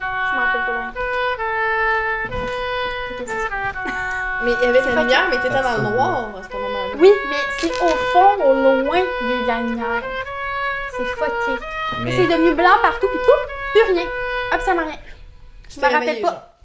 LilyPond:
\new Staff \with { instrumentName = "oboe" } { \time 4/4 \tempo 4 = 129 fis'2 b'4 a'4~ | a'4 b'2 a'8 g'8 | fis'1~ | fis'2 b'4 cis''4~ |
cis''8 b'4. ais'4 b'4~ | b'4 ais'8 c''8 cis''4. b'8 | ais'4 dis''4 cis''8 b'8 ais'4 | b'4 cis''4 b'2 | }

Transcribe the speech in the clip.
Je me rappelle pas de rien. Ok, c'est ça. Mais il y avait de la lumière, mais t'étais dans le noir à ce moment-là. Oui, mais c'est au fond, au loin, il y a eu de la lumière. C'est fucké. Mais c'est devenu blanc partout, puis pouf, plus rien. Absolument rien. Je me rappelle pas.